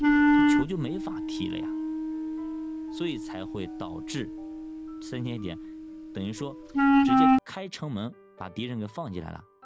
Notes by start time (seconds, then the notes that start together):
0.00 D4
0.64 D#4
6.74 C#4
7.05 C4